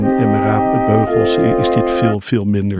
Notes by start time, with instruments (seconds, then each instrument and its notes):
0.00 tuba C4, horn D#4, flute G4 D#5
1.06 tuba A3, horn C4, flute F4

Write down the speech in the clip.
en MRA-beugels is dit veel, veel minder.